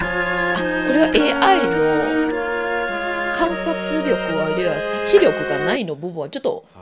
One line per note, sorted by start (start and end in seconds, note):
0.00 1.15 F3
0.00 0.56 F4
0.00 0.58 C#5
0.00 1.17 G#5
0.56 1.13 D#4
0.56 1.16 C5
1.16 2.88 A#3
1.16 1.72 C#4
1.16 2.31 A#4
1.16 2.32 F#5
1.72 2.30 D#4
2.30 3.46 F4
2.30 4.03 C#5
2.30 3.48 F5
2.88 3.46 G#3
3.46 4.63 F#3
3.46 4.61 A#4
3.46 5.77 D#5
4.03 4.32 C5
4.35 4.58 A#4
4.58 5.77 G#3
4.58 5.19 G#4
4.58 5.73 C5
5.20 5.77 F#4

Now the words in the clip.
あこれは AI の 観察力あるいは察知力がないの部分はちょっと